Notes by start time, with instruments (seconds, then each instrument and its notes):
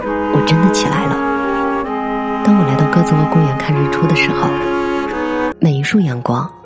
0.00 cello G#3, clarinet D#4, saxophone G#4, flute B4
0.92 cello A#3, clarinet C#4, flute C#5
1.39 saxophone G4
1.82 cello G#3, clarinet C4, saxophone G#4, flute D#5
3.69 cello C#3, clarinet F4, flute C#5
4.63 cello C#4
5.09 cello B3, clarinet D#4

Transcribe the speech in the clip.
我真的起来了。当我来到鸽子窝公园看日出的时候，每一束阳光